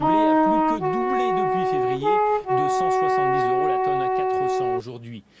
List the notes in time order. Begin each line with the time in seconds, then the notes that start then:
0.00 D#4
0.78 F#4
2.01 G#4
2.43 F#4